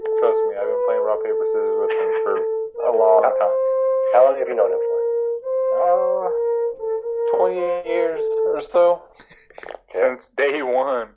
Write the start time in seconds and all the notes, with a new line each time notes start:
0.00 A4
0.55 B4
1.10 A4
2.74 A#4
3.26 C5
4.36 A#4
5.42 C5
6.21 A#4
6.79 A4
7.02 A#4
7.55 C5
7.85 A#4
8.14 A4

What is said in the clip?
Trust me, I've been playing rock paper scissors with him for a long time. How long have you known him for? Uh, 28 years or so since day one.